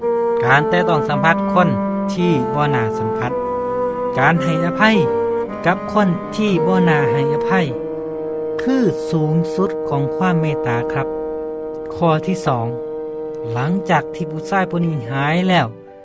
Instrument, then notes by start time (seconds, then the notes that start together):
bassoon
0.00 A#3
0.54 A3
1.09 G3
2.17 A3
3.26 B3
4.34 C4
4.92 A#3
5.47 G#3
6.54 A#3
7.66 D#3